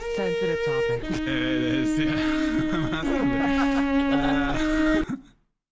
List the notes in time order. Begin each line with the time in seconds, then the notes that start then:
0.00 A#4
1.02 D#4
3.02 C#4
4.53 D#4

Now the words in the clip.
Sensitive topic. It is, yeah, massively. uh,